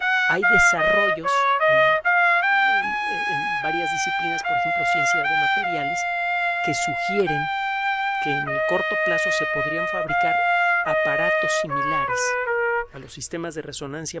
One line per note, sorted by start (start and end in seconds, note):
0.00 0.39 F#5
0.41 0.77 F5
0.77 1.17 D#5
1.23 1.59 C#5
1.59 2.00 D#5
2.04 2.42 F5
2.42 2.82 G5
2.82 3.63 G#5
3.63 4.43 G5
4.43 5.24 F5
5.24 5.63 G5
5.63 7.24 F5
7.25 8.46 G5
8.46 10.07 D#5
10.08 10.85 F5
10.85 11.66 D#5
11.69 12.08 C#5
12.08 12.46 B4
12.46 12.86 A#4